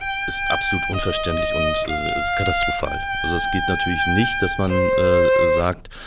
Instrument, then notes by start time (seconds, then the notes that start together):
violin
0.00 G5
0.93 D#5
1.87 F5
2.85 G5
4.69 C5